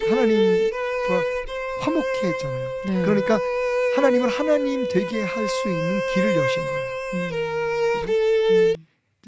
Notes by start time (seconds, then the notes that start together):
0.00 A4
0.71 B4
1.47 C5
2.93 B4
5.12 C5
7.30 A#4
8.07 A4